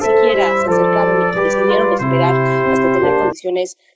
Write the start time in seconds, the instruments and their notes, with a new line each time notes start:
0.00 tuba A3, trombone A4, horn C5, trumpet E5
0.32 tuba G3, trombone E4
0.66 tuba F3, trombone A4, trumpet D5
1.34 tuba G3, trombone G4, horn B4
1.68 trombone F4
1.99 tuba C3, trombone E4, horn G4, trumpet C5
2.64 tuba C4
3.00 tuba A#3, trombone D4